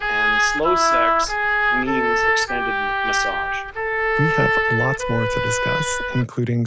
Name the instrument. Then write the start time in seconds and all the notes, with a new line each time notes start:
oboe
0.00 G#4
0.64 E4
1.28 G#4
1.86 A4
2.47 G4
3.75 A4
4.99 B4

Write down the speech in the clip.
and slow sex means extended massage. We have lots more to discuss, including